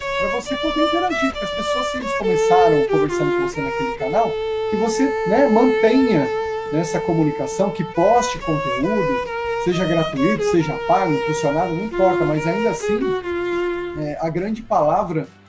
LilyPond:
\new Staff \with { instrumentName = "violin" } { \time 4/4 \tempo 4 = 136 cis''4 d''4. e''8 d''4~ | d''8 cis''8 a'4. g'8 f'4 | ais'4 a'2.~ | a'1~ |
a'2 b'4 cis''4 | b'4 ais'4 dis''4 cis''8 gis'8 | ais'2. f'4 | ais'4 gis'8 fis'8 f'2 | }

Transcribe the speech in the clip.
para você poder interagir, porque as pessoas, se eles começaram conversando com você naquele canal, que você, né, mantenha nessa comunicação, que poste conteúdo, seja gratuito, seja pago, impulsionado, não importa, mas ainda assim, é, a grande palavra,